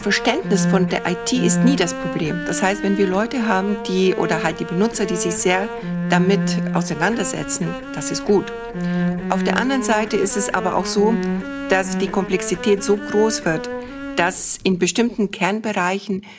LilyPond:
\new Staff \with { instrumentName = "cello" } { \time 4/4 \tempo 4 = 134 ais4 f4 ais4 f4 | c'4 d'4 dis'4 ais4~ | ais4 a4 ais4 a4 | ais4 f2~ f8 ais8 |
c'8 cis'8 c'8 cis'4 ais4 f8~ | f8 fis4 gis4 cis'8 b8 a8 | gis8 fis4 cis'4 fis8 gis8 a8 | b8 cis'8 d'4 b4 cis'4 | }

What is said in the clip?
Verständnis von der IT ist nie das Problem. Das heißt, wenn wir Leute haben, die oder halt die Benutzer, die sich sehr damit auseinandersetzen, das ist gut. Auf der anderen Seite ist es aber auch so, dass die Komplexität so groß wird, dass in bestimmten Kernbereichen